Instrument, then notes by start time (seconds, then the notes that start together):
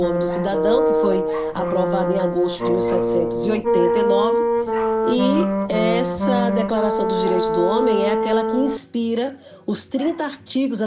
bassoon
0.00 F3
0.50 D#3
1.55 F3
2.58 A#2
3.63 A#3
4.65 A3
5.16 G3
5.70 F3
6.18 G3
6.72 A3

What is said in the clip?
Homem e do Cidadão, que foi aprovada em agosto de 1789. E essa Declaração dos Direitos do Homem é aquela que inspira os 30 artigos da